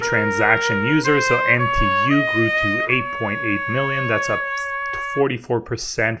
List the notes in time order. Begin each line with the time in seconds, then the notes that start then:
0.00 A#4
1.04 C5
1.58 C#5
2.09 D#5
2.88 C#5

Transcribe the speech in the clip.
transaction users, so MTU, grew to 8.8 million. That's up 44%